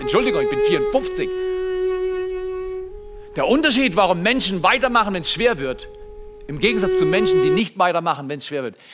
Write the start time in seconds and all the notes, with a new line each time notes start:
0.00 G#4
0.97 F#4
2.87 G#4
6.68 F#4